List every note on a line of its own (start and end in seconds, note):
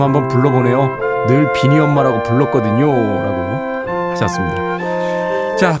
0.00 0.96 C3
0.00 0.98 E4
0.00 0.95 G4
0.00 1.01 C5
0.96 1.91 A3
0.96 2.89 F4
0.96 1.92 C5
0.96 1.96 F5
1.92 2.88 A#3
1.92 2.87 D5
1.92 3.86 G5
2.88 3.84 C4
2.88 3.84 E4
2.88 4.31 C5
3.85 5.28 F3
3.85 4.80 F4
3.85 4.33 A5
4.33 4.78 A#4
4.33 4.78 G5
4.78 5.72 D#4
4.78 5.72 C5
4.78 5.72 A5
5.28 5.52 G3
5.52 5.72 A3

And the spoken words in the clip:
한번 불러보네요. 늘 비니 엄마라고 불렀거든요. 라고 하셨습니다. 자,